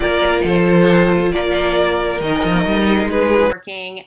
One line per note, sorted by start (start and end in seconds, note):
0.00 0.43 A#3
0.00 2.20 F4
0.00 0.43 A#4
0.00 0.42 D5
0.43 1.32 F3
0.43 1.32 A4
0.43 1.32 C5
1.32 2.20 A#3
1.32 3.10 A#4
1.32 2.20 D5
2.20 2.42 D#3
2.20 3.53 D#4
2.20 3.09 D#5
2.43 2.65 F3
2.65 3.05 G3
3.05 3.49 G#3
3.05 3.53 G#4
3.05 3.53 B4